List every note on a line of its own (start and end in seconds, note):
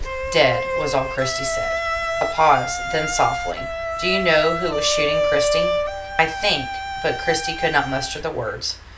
0.04 1.18 C5
1.18 2.35 E5
2.35 3.52 F5
3.56 4.72 E5
4.72 5.87 D5
5.87 8.22 G5